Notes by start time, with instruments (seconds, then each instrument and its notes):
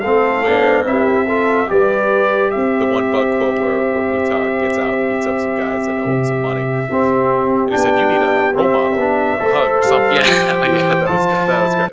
0.00 tuba A3, trombone C4, horn A4, trumpet F5
0.45 tuba B3, trombone D4
0.85 tuba C4, trombone E4, horn G4, trumpet E5
1.27 trombone F4, horn A4
1.66 tuba G3, trombone G4, horn B4, trumpet D5
2.50 tuba C4, horn C5, trumpet E5
6.05 tuba C3
6.89 tuba C4, trombone C4, horn G4
7.69 trombone D4, trumpet G5
7.75 tuba B3
8.54 trombone C4, tuba C4
8.60 trumpet E5
8.96 tuba B3, trombone D4
9.39 tuba A3, trombone A4, horn C5
9.81 tuba G3, trumpet F5
10.22 tuba F3, trombone G4, trumpet G5
10.63 tuba E3
11.06 tuba F3, trombone F4, trumpet A5
11.48 trombone E4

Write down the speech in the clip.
where uh, the one bug quote where where Mutag gets out and beats up some guys that owe him some money, and he said, "You need a role model or a hug or something." Yeah, oh, yeah. I thought that was that was great.